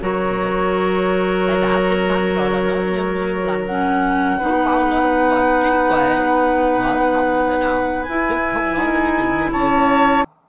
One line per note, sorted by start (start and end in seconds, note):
0.00 4.40 F#3
0.00 3.66 F#4
0.00 4.37 A#4
0.00 3.65 C#5
3.65 4.40 C#4
3.65 8.03 F#5
4.37 8.05 D#4
4.37 9.50 B4
4.44 8.07 B3
8.03 8.76 E4
8.03 10.25 E4
8.03 9.49 G#5
8.76 9.49 D#4
9.52 10.25 C#4
9.52 10.25 C#5
9.52 10.25 A5